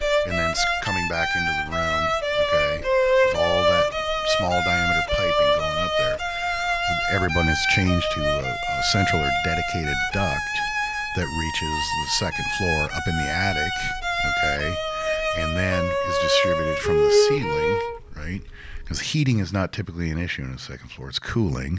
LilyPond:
\new Staff \with { instrumentName = "violin" } { \time 4/4 \tempo 4 = 107 d''8 e''8 f''8 a''8 g''4 e''4 | d''4 c''4 d''4 dis''4 | f''4 d''4 dis''4 f''4~ | f''4 g''4 dis''4 f''4~ |
f''4. fis''8 gis''2 | ais''2 gis''4 fis''4~ | fis''4 f''4 dis''2 | cis''2 gis'4 ais'4 | }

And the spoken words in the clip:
and then coming back into the room, okay, with all that small diameter piping going up there. Everyone has changed to a, a central or dedicated duct that reaches the second floor up in the attic, okay, and then is distributed from the ceiling, right? Because heating is not typically an issue in the second floor, it's cooling.